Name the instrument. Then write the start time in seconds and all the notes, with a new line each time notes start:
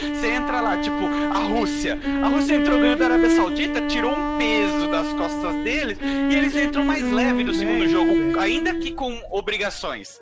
viola
0.00 D4
2.03 C#4
2.48 D4
2.98 E4
3.47 D4
6.00 C#4
6.52 D4
6.73 C#4
6.98 B3
7.48 E4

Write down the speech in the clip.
Você entra lá, tipo, a Rússia. A Rússia entrou ganhando da Arábia Saudita, tirou um peso das costas deles e eles entram mais leve no bem, segundo jogo, bem. ainda que com obrigações.